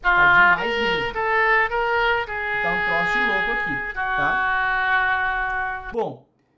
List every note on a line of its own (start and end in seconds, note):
0.03 0.57 F4
0.57 1.13 A#4
1.14 1.70 A4
1.70 2.26 A#4
2.27 3.94 G#4
3.94 5.92 F#4